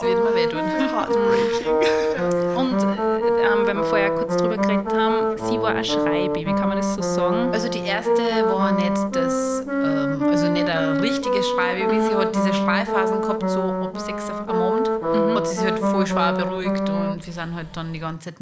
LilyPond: \new Staff \with { instrumentName = "bassoon" } { \time 4/4 \tempo 4 = 112 ais4 dis'4 ais4 dis4 | f4 g8 a8 ais4 e4 | f8 g8 a4 a,4 d4 | g4 f2 ais8 a8 |
g4 c'4 cis'4 d'4 | cis'4 b4 a4 g4 | a4 fis4 gis4 a4 | e4 a8 g8 fis4 g4 | }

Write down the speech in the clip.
das wird mir wehtun. Heartbreaking. Und äh, ähm, weil wir vorher kurz drüber geredet haben, sie war ein Schreibaby, kann man das so sagen? Also die erste war nicht das, ähm, also nicht ein richtiges Schreibaby. Sie hat diese Schreiphasen gehabt, so ab sechs am Abend. Hat sie sich halt voll schwer beruhigt und wir sind halt dann die ganze Zeit